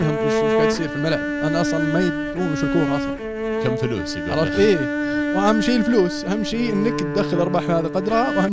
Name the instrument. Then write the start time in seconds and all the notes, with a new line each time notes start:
cello
0.00 A3
0.77 D4
2.38 C#4
3.18 A3
3.95 D4
6.51 D3
8.10 D4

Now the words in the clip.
لهم إيش وش قاعد يصير في الملعب. أنا أصلا ما يدرون وش الكورة أصلا. كم فلوس يقول عرفت؟ إيه. وأهم شيء الفلوس. أهم شيء إنك تدخل أرباح هذا قدرها. وأهم